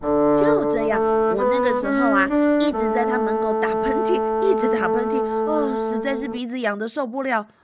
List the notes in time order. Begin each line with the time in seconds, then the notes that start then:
0.02 D3
0.90 A3
1.37 B3
1.82 C#4
2.29 D4
2.72 A3